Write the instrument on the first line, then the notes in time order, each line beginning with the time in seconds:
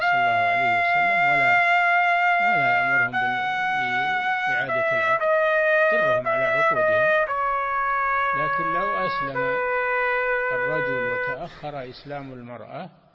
trumpet
0.00 F5
3.12 F#5
4.67 E5
5.19 D#5
6.24 E5
6.75 D#5
7.27 C#5
9.33 B4